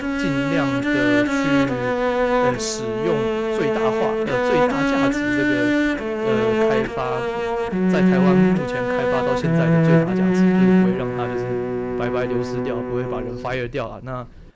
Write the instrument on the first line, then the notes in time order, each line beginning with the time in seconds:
cello
0.00 C#4
0.83 D4
1.26 C#4
1.68 B3
2.54 A3
4.30 B3
4.70 C#4
5.12 D4
5.98 A3
6.86 A#3
7.71 F#3
8.56 B3
9.42 E3
10.06 F#3
10.92 B2